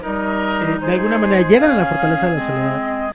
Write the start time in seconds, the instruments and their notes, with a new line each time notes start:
0.00 bassoon G3, clarinet D#4, oboe A#4, flute D#5
0.80 bassoon G#3, oboe G#4, flute C5
1.56 bassoon C#3, clarinet C#4, flute F5
2.33 bassoon G#3, clarinet C4, flute D#5